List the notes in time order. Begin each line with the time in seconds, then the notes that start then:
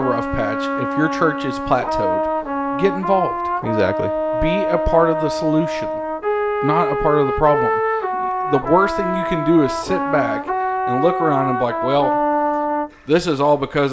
0.00 C#4
1.86 D#4
2.44 C#4
3.02 F4
3.65 D#4
6.22 G#4
7.44 A4
8.02 F#4
8.64 E4
9.88 C#4
10.47 F#4
11.67 E4
11.98 D4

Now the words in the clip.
rough patch, if your church is plateaued, get involved. Exactly. Be a part of the solution, not a part of the problem. The worst thing you can do is sit back and look around and be like, well, this is all because